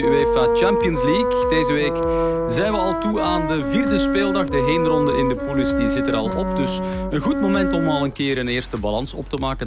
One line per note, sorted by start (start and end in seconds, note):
0.00 0.90 A#3
0.92 1.78 B3
1.78 2.68 E3
2.69 3.14 E4
3.14 3.58 D#4
3.58 4.47 C#4
4.49 5.34 B3
5.34 6.23 C#4
6.23 7.12 F#3
7.20 8.07 C#4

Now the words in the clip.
UEFA Champions League. Deze week zijn we al toe aan de vierde speeldag. De heenronde in de poules die zit er al op. Dus een goed moment om al een keer een eerste balans op te maken.